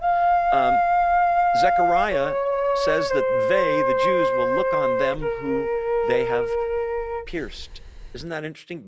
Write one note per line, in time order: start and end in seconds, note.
0.00 2.07 F5
2.08 3.08 C#5
3.08 5.15 C5
5.21 7.27 A#4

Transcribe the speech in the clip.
Um, Zechariah says that they, the Jews, will look on them who they have pierced. Isn't that interesting?